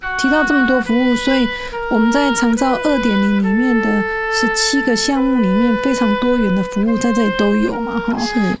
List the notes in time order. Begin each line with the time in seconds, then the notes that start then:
0.02 F#4
0.85 B4
1.72 A#4
2.56 B4
3.43 A4
5.15 B4
6.86 C5
7.71 A#4
8.15 G#4